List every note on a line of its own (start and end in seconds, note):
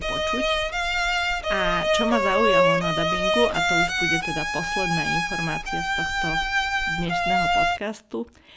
0.01 0.72 D#5
0.72 1.42 F5
1.43 2.10 D#5
2.10 2.80 C#5
2.80 3.51 D#5
3.54 3.88 F5
3.88 4.22 F#5
4.22 5.63 G#5
5.65 7.06 G5
7.09 7.77 F5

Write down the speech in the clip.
počuť. A čo ma zaujalo na dubbingu, a to už bude teda posledná informácia z tohto dnešného podcastu,